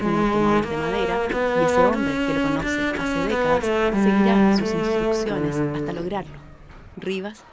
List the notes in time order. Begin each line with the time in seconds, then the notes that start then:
0.00 G#3
0.63 A#3
1.32 B3
1.93 C#4
2.62 D4
2.97 C#4
3.30 B3
3.61 A3
3.92 G3
4.60 A3
5.29 D3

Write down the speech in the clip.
un automóvil de madera y ese hombre que lo conoce hace décadas seguirá sus instrucciones hasta lograrlo. Rivas